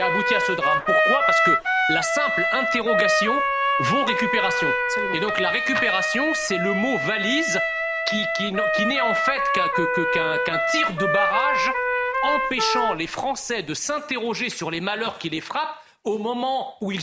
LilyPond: \new Staff \with { instrumentName = "trumpet" } { \time 4/4 \tempo 4 = 148 b'4. cis''8 dis''4 e''4 | fis''4 e''2 dis''4 | cis''2 b'2~ | b'4 dis''2. |
e''1~ | e''4 dis''4 e''4 cis''4 | b'2 e''4 d''4 | c''4 b'4 c''4 a'4 | }